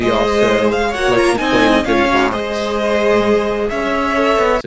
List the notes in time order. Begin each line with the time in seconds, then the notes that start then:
0.01 G#3 G#4 C5 D#5
0.71 F5
0.88 F#4 C#5 F#5
0.95 A#3
1.14 F4 A#5
1.37 C4 D#4 D#5 G#5
1.84 C#4 F4 C#5 F5
2.08 F#4
2.29 G#3 G#4 C5 D#5
3.69 C#4 C#5 E5
4.13 A4
4.38 B3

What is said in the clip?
he also lets you play within the box. Mm. Um, so